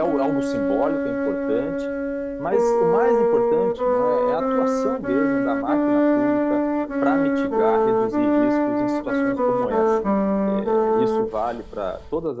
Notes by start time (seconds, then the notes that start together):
0.00 C#4
2.50 A#3
3.77 B3
4.37 C4
5.02 C#4
5.65 D4
6.88 C#4
7.49 A3
8.10 D4
9.05 C#4
9.35 B3
9.69 A3
10.03 G3
10.64 A3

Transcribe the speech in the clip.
algo simbólico, é importante, mas o mais importante não é, é a atuação mesmo da máquina pública para mitigar, reduzir riscos em situações como essa. É, isso vale para todas